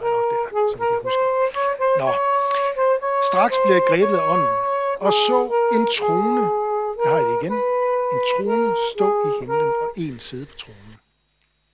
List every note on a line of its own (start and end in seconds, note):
0.00 0.50 A#4
0.50 0.75 G#4
0.78 1.03 A#4
1.03 1.52 C5
1.52 1.77 C#5
1.78 2.03 C5
2.04 2.75 C#5
2.75 2.99 C5
2.99 3.48 C#5
3.49 3.98 C5
3.99 4.98 C#5
5.00 5.47 G#4
5.47 5.97 A#4
5.97 6.96 G#4
6.96 7.45 A#4
7.48 8.44 B4
8.44 8.94 A#4
8.94 9.43 G#4
9.46 9.96 A#4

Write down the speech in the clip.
jeg nok det er, så vidt jeg husker. Nå, straks bliver jeg grebet af ånden, og så en trone, der har jeg det igen, en trone stå i himlen, og en sidde på tronen.